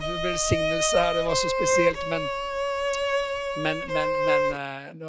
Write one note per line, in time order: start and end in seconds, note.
0.00 1.28 D#5
1.28 1.94 C5
1.94 3.88 C#5
3.88 4.53 C5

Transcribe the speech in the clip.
velsignelse her. Det var så spesielt. Men, men, men, men eh,